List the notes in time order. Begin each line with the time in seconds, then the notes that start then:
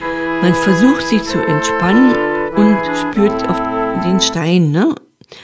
0.00 E3 E4 G#4 B4
1.25 A3 A4 C5
1.88 D3 F4 B4
2.50 E3 E4 G#4
2.82 D4
3.13 A2 C4 E4 A4